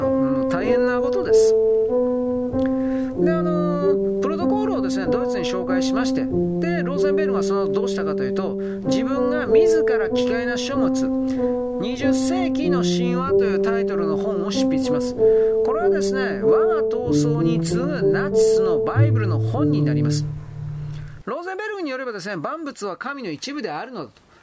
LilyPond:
\new Staff \with { instrumentName = "tuba" } { \time 4/4 \tempo 4 = 95 c'4 b4 a4 b4 | c'4 f4 g4 c'4 | b4 c'4 f4 g4~ | g2 c'8 b8 a4 |
b4 c'4 b4 c'4 | f4 g2 c'8 b8 | a4 g4 a4 d8 e8 | f8 g8 a4 a,4 d4 | }